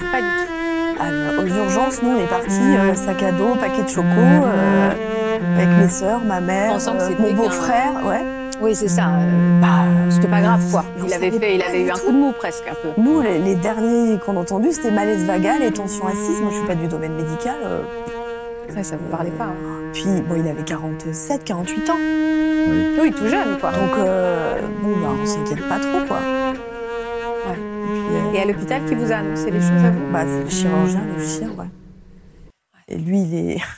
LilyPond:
\new Staff \with { instrumentName = "cello" } { \time 4/4 \tempo 4 = 61 f'8 e'8 d'8 c'8 ais8 g8 c'4 | f8 g8 a8 f8 c'2~ | c'4 f2 ais4~ | ais2. dis'4 |
gis4 ais2 dis4~ | dis2 dis'4. cis'8 | c'8 ais8 gis4 cis'8 c'8 ais4 | gis4 dis4 f8 cis8 fis8 dis8 | }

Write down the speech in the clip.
Pas du tout. Alors, aux urgences, nous, on est partis, euh, sac à dos, paquet de choco, euh, avec mes sœurs, ma mère, Ensemble, euh, mon beau-frère. Ouais. Oui, c'est ça. euh, Bah, C'était pas grave, quoi. Il avait fait, il avait eu un coup de mou presque un peu. nous, les, les derniers qu'on a entendus, c'était malaise vagal et tension 6. Moi, je suis pas du domaine médical. euh, Ça, ça vous parlait pas. ouais. puis, bon, il avait 47, 48 ans. Ouais. Oui, tout jeune, quoi. Donc, euh, bon, bah, on s'inquiète pas trop, quoi. Ouais. Et puis, euh, Et à l'hôpital, qui vous a annoncé les choses à vous? Bah, c'est le chirurgien, le chir, ouais. Et lui, il est,